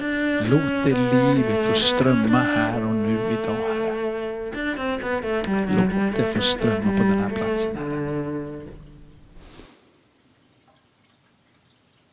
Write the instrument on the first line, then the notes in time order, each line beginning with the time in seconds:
cello
0.00 D4
0.47 C#4
0.90 B3
1.36 A3
1.81 B3
2.05 C#4
2.27 D4
2.71 A3
4.54 D4
4.76 C4
5.02 B3
5.23 A3
5.46 G3
5.67 F#3
5.91 G3
6.12 A3
6.37 B3
6.59 A3
6.83 G3
7.29 A3
7.74 D3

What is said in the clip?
Låt det livet få strömma här och nu idag Herre. Låt det få strömma på den här platsen Herre.